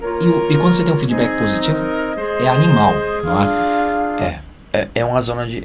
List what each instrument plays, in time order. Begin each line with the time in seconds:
0.00 bassoon A#3, clarinet F4, oboe A#4, flute C#5
1.08 bassoon C4, clarinet D#4, oboe G#4, flute D#5
1.64 oboe A#4
2.16 bassoon G#3, clarinet G#4, oboe C5
3.22 bassoon D4, oboe F4, flute F5